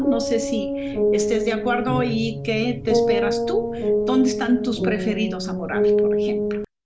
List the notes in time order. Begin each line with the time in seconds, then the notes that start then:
0.00 C#4
0.94 G#3
1.88 C#3
2.89 A#3
3.81 G#3
4.79 F#3
5.71 G#3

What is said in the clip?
No sé si estés de acuerdo y qué te esperas tú. ¿Dónde están tus preferidos, Amoral, por ejemplo?